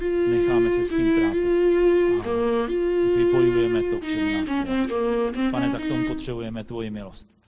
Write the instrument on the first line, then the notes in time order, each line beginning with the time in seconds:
viola
0.00 F4
0.91 E4
1.32 F4
2.24 A#3
2.68 F4
4.01 D#4
4.47 C#4
4.66 C4
4.89 A#3
5.35 C4
5.54 C#4
5.78 D#4